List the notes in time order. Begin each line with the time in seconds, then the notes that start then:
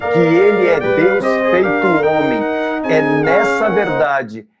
0.00 A#3 A#4 D5 F5
0.38 G#3
0.80 G3 B4 G5
1.00 F5
1.19 C4 G4 C5 D#5
1.43 G#4
1.61 D4 G4 A#4 F5
1.82 F4
2.02 D#4 G5
2.40 F#5
2.83 C4 G#4 G#5
3.23 C#4 F5
3.63 A#3 A#4 F#5
3.86 D#4 C5